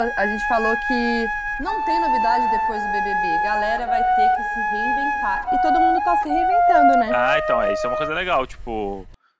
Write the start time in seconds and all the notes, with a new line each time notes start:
0.00 G#5
1.65 A5
2.71 G#5
3.84 F#5
4.35 G#5
5.45 F#5
5.97 G#5
6.27 F#5
6.51 F5
7.05 D#5